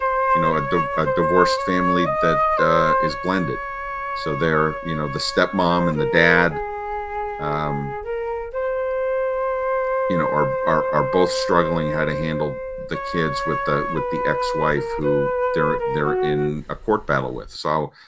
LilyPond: \new Staff \with { instrumentName = "flute" } { \time 4/4 \tempo 4 = 116 c''4 cis''4 c''4 cis''4 | dis''4 c''4 cis''2~ | cis''2. c''8 ais'8~ | ais'8 gis'2. ais'8~ |
ais'8 c''2.~ c''8~ | c''1~ | c''4 cis''2 b'4~ | b'8 ais'8 b'4. ais'8 fis'4 | }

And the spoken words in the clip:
you know, a, a divorced family that uh, is blended. So they're, you know, the stepmom and the dad, um, you know, are, are are both struggling how to handle the kids with the with the ex-wife who they're they're in a court battle with. So